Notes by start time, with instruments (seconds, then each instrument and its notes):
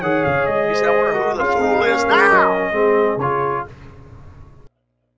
0.00 tuba D#3, trombone G#4, horn C#5, trumpet F#5
0.24 tuba C#3, trumpet F5
0.46 tuba G#3, trumpet D#5
0.71 horn C5
1.12 trombone F#4, horn A#4
1.38 tuba C#4, trombone F4, horn G#4, trumpet F5
1.57 tuba C4, trombone D#4
1.80 tuba A#3, trombone C#4, horn A#4
2.08 tuba G#3
2.29 tuba F#3, trumpet D#5
2.72 tuba G#3, trombone C4, horn G#4
3.16 tuba C#3, trombone F4, trumpet C#5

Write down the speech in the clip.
He said, I wonder who the fool is now.